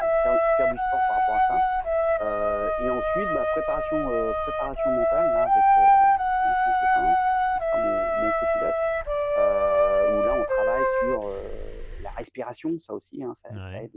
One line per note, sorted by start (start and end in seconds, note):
0.00 0.72 E5
0.75 1.83 F#5
1.84 2.18 E5
2.18 4.71 D#5
4.75 5.45 E5
5.45 6.17 G5
6.17 7.59 F#5
7.59 9.04 E5
9.05 10.48 D5
10.48 11.20 C5